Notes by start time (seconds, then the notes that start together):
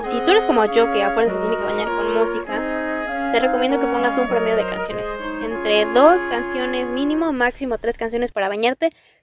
0.00 C4 G#4 D#5 F#5
0.65 C#4 C#5 F5
1.24 F#3 F#4 A#4 D#5
1.57 G#3
1.83 A#3 F4 C#5
2.44 C4 D#4 G#4 D#5
3.05 C#4 F5
3.37 C4 D#4
3.66 A#3 C#4 C#5 F#5
3.96 G#3 F5
4.26 F#3 A#4 D#5
4.58 C5
4.75 A#4
4.87 G#3 G#4 C5
5.18 D#4 C#5
5.48 C#3 F4 G#4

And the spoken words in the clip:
Y si tú eres como yo, que a fuerza se tiene que bañar con música, pues te recomiendo que pongas un promedio de canciones. Entre dos canciones mínimo, máximo tres canciones para bañarte,